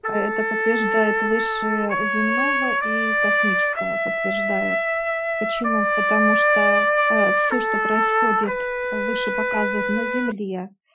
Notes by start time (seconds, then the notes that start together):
0.03 A4
1.89 C#5
2.81 D5
3.75 E5
5.63 D5
7.50 A4
8.46 B4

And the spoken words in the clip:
Это подтверждает высшее земного и космического подтверждает. Почему? Потому что э, все, что происходит, выше показывают на Земле,